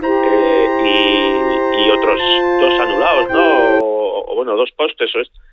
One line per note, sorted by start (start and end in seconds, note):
0.00 2.18 E4
0.00 2.17 G4
0.00 3.80 C5
0.00 2.18 A#5
2.17 3.27 F4
2.17 3.27 A5
3.28 3.80 E4
3.28 3.80 G4
3.28 3.80 G5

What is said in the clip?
eh, y, y otros dos anulados, ¿no? O, o, bueno, dos postes, o es-